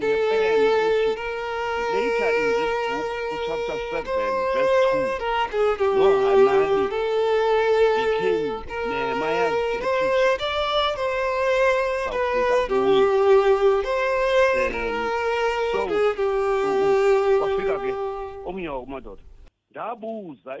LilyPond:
\new Staff \with { instrumentName = "violin" } { \time 4/4 \tempo 4 = 104 a'2 ais'2~ | ais'2. c''4~ | c''4 ais'8 gis'8 g'2 | a'2. ais'4~ |
ais'4 c''4 d''4 c''4~ | c''4 b'4 g'2 | c''4. ais'2 gis'8 | g'1 | }